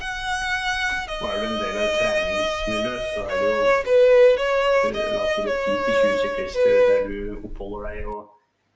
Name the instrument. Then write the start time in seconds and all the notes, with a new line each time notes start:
violin
0.00 F#5
1.07 D#5
3.29 C#5
3.86 B4
4.37 C#5
4.94 D#5
5.46 C#5
6.54 B4